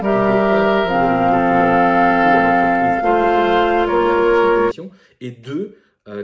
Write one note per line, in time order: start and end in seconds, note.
0.00 0.83 G3
0.00 0.87 G4
0.00 1.31 A#4
0.00 0.89 E5
0.83 2.98 F3
0.83 3.02 C4
0.83 3.86 F5
1.31 3.03 A4
3.02 3.87 A3
3.02 4.71 F4
3.02 3.87 C5
3.86 4.71 A#3
3.86 4.71 A#4
3.86 4.71 C#5